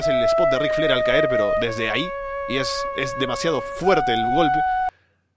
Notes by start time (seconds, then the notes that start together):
0.00 E5
0.55 D#5
1.65 C#5
3.82 F#5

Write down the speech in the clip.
es el spot de Ric Flair al caer, pero desde ahí. Y es, es demasiado fuerte el golpe.